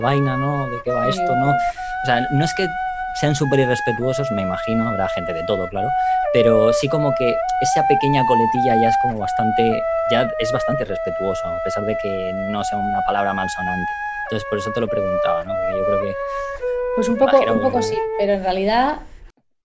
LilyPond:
\new Staff \with { instrumentName = "flute" } { \time 4/4 \tempo 4 = 105 cis''4. dis''8 f''4 fis''4~ | fis''2 gis''4 e''4~ | e''2 fis''4 d''4 | e''4 fis''8 g''8 a''4 g''4 |
fis''4 e''4 dis''4 e''4~ | e''2 fis''4 gis''4~ | gis''4 cis''4 d''4 e''8 d''8 | cis''4 b'4 cis''4 a'4 | }